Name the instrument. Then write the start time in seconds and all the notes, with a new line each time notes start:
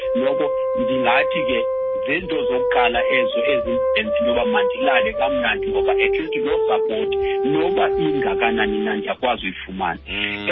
horn
0.00 C5
2.22 B4
2.94 C5
3.31 D5
3.65 C5
4.03 D5
4.40 B4
4.75 C5
5.12 D5
5.50 G4
6.24 A4
6.95 G4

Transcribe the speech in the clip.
Noko ndingathi ke zento zokuqala ezo ezindenza into yoba mandilale kamnandi ngoba at least loo support noba ingakanani na ndiyakwazi uyifumana Mm.